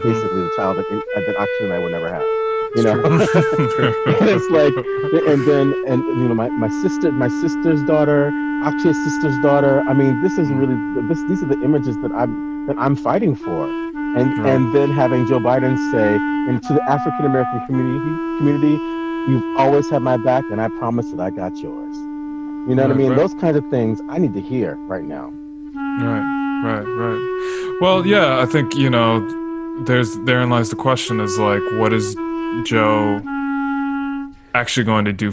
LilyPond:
\new Staff \with { instrumentName = "clarinet" } { \time 4/4 \tempo 4 = 56 a'4 b'4 a'8 gis'8 a'4 | fis'8 g'8 fis'8 e'8 d'2~ | d'1~ | d'8 e'8 d'8 e'4 d'4 b8~ |
b8 e'2. d'8~ | d'1 | cis'4 fis'4 e'2~ | e'4 fis'4 e'8 d'8 cis'4 | }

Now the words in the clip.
basically the child that in, uh, that Akshay and I would never have, you It's know. It's like and then and you know my, my sister my sister's daughter akshay's sister's daughter i mean this is Mm. really this these are the images that i'm that i'm fighting for and Right. and then having joe biden say into the african american community community you've always had my back and i promise that i got yours you know what i mean right. those kinds of things i need to hear right now Right, right, right. Well, yeah, I think you know, there's therein lies the question: is like, what is Joe actually going to do